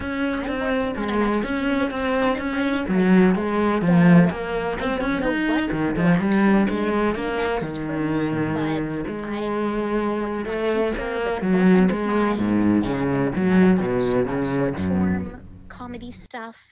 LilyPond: \new Staff \with { instrumentName = "cello" } { \time 4/4 \tempo 4 = 126 cis'4 c'4 gis4 cis'4 | c'4 cis'4 fis4 gis4 | f4 ais4 c'8 cis'8 dis'4 | dis8 f8 g4 gis4 ais4 |
dis2. gis4~ | gis2 a4 ais4 | fis4 gis4 gis,4 cis4 | fis4 b,4 cis4 fis,4 | }